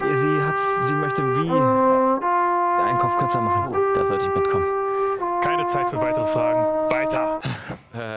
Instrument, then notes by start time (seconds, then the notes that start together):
trombone
0.00 G4
1.48 C4
2.21 F4
3.73 G4
5.19 F4
5.93 D#4